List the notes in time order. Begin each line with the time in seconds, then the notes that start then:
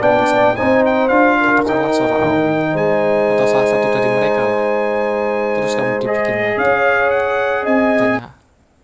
0.00 B3 D4 D5 G5
0.56 C4 D#4 C5 G#5
0.85 G5
1.08 D4 F4 F5
1.40 A#4
1.65 D#4 G5
2.21 D#3
2.71 G#3 C5 G#5
6.05 G#4 D#5
6.56 C#4 C#5 F5
7.10 F#5
7.62 C4 D#5 G#5